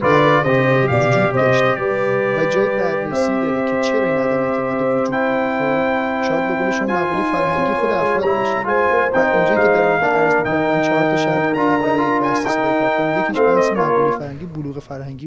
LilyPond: <<
  \new Staff \with { instrumentName = "trumpet" } { \time 4/4 \tempo 4 = 135 d''4 dis''4 f''4 dis''4 | d''2. e''4~ | e''2.~ e''8 g''8~ | g''2.~ g''8 gis''8~ |
gis''2~ gis''8 ais''4 gis''8~ | gis''8 g''4 f''2 g''8~ | g''2 ais''4. gis''8 | g''2 f''8 dis''8 cis''4 | }
  \new Staff \with { instrumentName = "horn" } { \time 4/4 b'4 c''4 d''4 c''4 | b'2. c''4~ | c''1~ | c''1~ |
c''8 cis''2. c''8~ | c''2~ c''8 ais'4.~ | ais'1~ | ais'2 c''4 ais'4 | }
  \new Staff \with { instrumentName = "trombone" } { \time 4/4 f'4 g'2.~ | g'1~ | g'2.~ g'8 e'8~ | e'2.~ e'8 f'8~ |
f'2~ f'8 e'4 f'8~ | f'8 dis'2 d'4 dis'8~ | dis'2 f'8 dis'8 f'4 | dis'2 c'4 f'4 | }
  \new Staff \with { instrumentName = "tuba" } { \time 4/4 d4 c4 b,4 c4 | g2. c'4~ | c'1~ | c'2.~ c'8 f'8 |
dis'8 cis'8 c'8 ais8 gis8 g4 gis8 | ais8 c'8 ais8 gis4 ais4 dis8~ | dis4. dis'8 d'2 | dis'2 a4 ais4 | }
>>